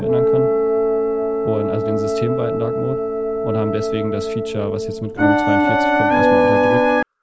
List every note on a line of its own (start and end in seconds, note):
0.00 5.16 A3
0.00 5.17 C#4
0.00 6.11 A4
0.00 5.17 E5
5.17 7.03 D4
5.17 5.62 D4
5.17 6.10 F#5
5.62 6.09 C#4
6.10 7.03 B3
6.10 7.03 B4
6.10 7.03 G#5